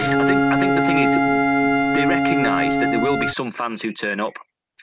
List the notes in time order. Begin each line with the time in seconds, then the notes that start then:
0.00 C#3 C#4 G#4 F5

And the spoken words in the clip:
I think. I think the thing is, they recognise that there will be some fans who turn up.